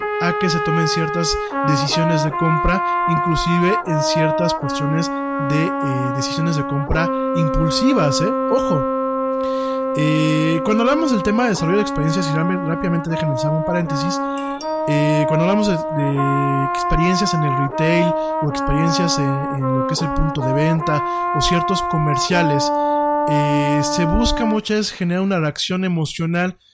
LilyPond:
\new Staff \with { instrumentName = "trombone" } { \time 4/4 \tempo 4 = 78 gis'2 cis'8 dis'8 f'4~ | f'4 dis'4 cis'2~ | cis'4 c'2.~ | c'2. cis'4~ |
cis'4 dis'4 cis'4 dis'4~ | dis'4 f'2 dis'4 | cis'4. c'8 cis'8 dis'8 f'4~ | f'4 d'2. | }